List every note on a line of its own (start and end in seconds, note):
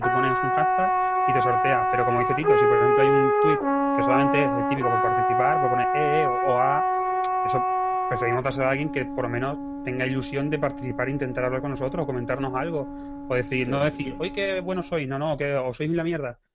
0.02 2.42 F#4
2.43 3.60 G#4
3.60 4.80 C#4
4.80 8.40 F#4
8.40 14.97 C#4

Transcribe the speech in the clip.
tú pones un hashtag y te sortea. Pero como dice Tito, si por ejemplo hay un tweet que solamente es el típico por participar, por poner EE o, o A, eso preferimos dárselo a alguien que por lo menos tenga ilusión de participar e intentar hablar con nosotros o comentarnos algo. O decir, no decir, hoy qué bueno soy, no, no, que o sois la mierda